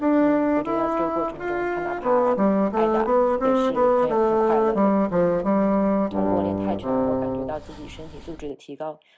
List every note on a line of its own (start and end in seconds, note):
0.00 0.64 D4
0.64 1.33 E4
1.39 2.02 F4
2.02 2.36 B3
2.36 2.71 G3
2.71 3.04 A3
3.04 3.38 B3
3.39 3.73 C4
3.73 4.08 B3
4.08 4.74 A3
4.74 5.08 G3
5.10 5.43 F3
5.43 6.10 G3
6.10 6.78 G2
6.82 7.50 C3